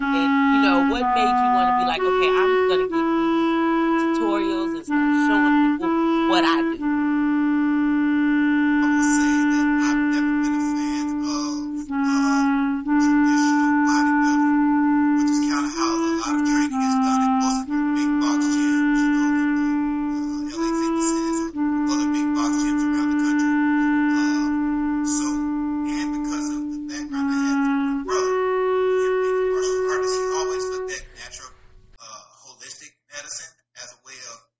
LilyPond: \new Staff \with { instrumentName = "clarinet" } { \time 4/4 \tempo 4 = 62 cis'4 b4 fis'4 e'4~ | e'4 d'4 e'4 d'4~ | d'1~ | d'16 cis'4 d'2~ d'8.~ |
d'16 e'8 d'8 c'4 d'4.~ d'16~ | d'4~ d'16 e'4 d'4.~ d'16~ | d'1 | cis'4 fis'2. | }